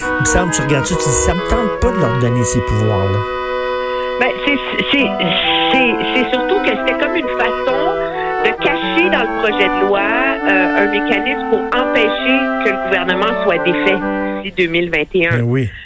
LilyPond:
<<
  \new Staff \with { instrumentName = "flute" } { \time 4/4 \tempo 4 = 133 b'2. cis''4~ | cis''4 dis''2.~ | dis''2. e''4 | g''4 fis''2 e''4 |
dis''4 e''4 fis''4 g''4~ | g''4 fis''4 e''4 fis''4~ | fis''2 d''4 e''4~ | e''4 d''4 c''4 b'4 | }
  \new Staff \with { instrumentName = "oboe" } { \time 4/4 fis'4 gis'8 ais'8 b'2 | ais'4 b'2.~ | b'1~ | b'4 c''4 b'4 g'8 a'8 |
b'2 a'4 g'8 a'8 | b'8 cis''8 d''4 a'2~ | a'2 g'2~ | g'4 a'4 g'8 fis'8 g'4 | }
  \new Staff \with { instrumentName = "clarinet" } { \time 4/4 dis'2 fis'4 gis'4 | fis'1~ | fis'2. b4 | e'2 dis'4 e'4 |
fis'4 g'4 fis'4 e'4~ | e'4 d'4 e'4 d'4~ | d'4 c'4 d'4 c'4~ | c'4. a8 d'2 | }
  \new Staff \with { instrumentName = "bassoon" } { \time 4/4 b8 ais8 gis4 dis4 e4 | fis4 b2.~ | b2. g8 fis8 | e4 a4 b8 c'4. |
b4 e4. dis8 e8 fis8 | g8 a8 b4 cis'4 d'4~ | d'4 a4 b4 c'4~ | c'4 fis4 d4 g4 | }
>>